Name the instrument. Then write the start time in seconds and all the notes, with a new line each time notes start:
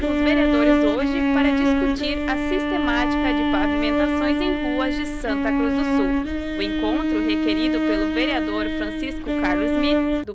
viola
0.00 D4
0.98 C#4
1.98 D4
5.25 C#4
6.25 D#4
9.26 D4